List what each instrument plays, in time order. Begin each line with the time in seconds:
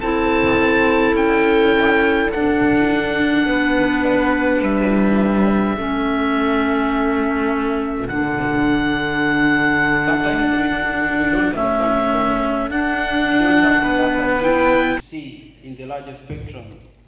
0.00 cello C4, clarinet E4, viola A4, oboe A5
1.14 cello C#4, oboe G5
2.31 cello D4, clarinet D4, oboe F#5
3.46 cello B3, viola B4
4.61 cello G3, oboe E5
5.75 cello A3, clarinet C#4, viola A4
8.08 cello D3, clarinet D4, oboe F#5
10.39 cello D4
11.53 clarinet A3, cello C#4, oboe E5
12.69 clarinet D4, cello D4, oboe F#5
13.82 cello B3, viola B4
14.40 clarinet E4, oboe G5